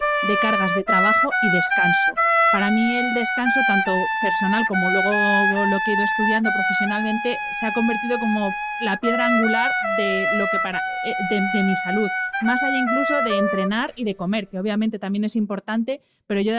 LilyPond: \new Staff \with { instrumentName = "trumpet" } { \time 4/4 \tempo 4 = 140 d''2 e''4 fis''4 | g''4 e''4 fis''2 | g''4 a''2 fis''4 | gis''4 a''2 fis''4 |
gis''1~ | gis''4 e''4 fis''4 e''4~ | e''4 fis''2.~ | fis''8. g''16 fis''4 e''4 d''4 | }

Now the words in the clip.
de cargas de trabajo y descanso. Para mí el descanso, tanto personal como luego lo que he ido estudiando profesionalmente, se ha convertido como la piedra angular de lo que para eh, de, mi salud, más allá incluso de entrenar y de comer, que obviamente también es importante, pero yo de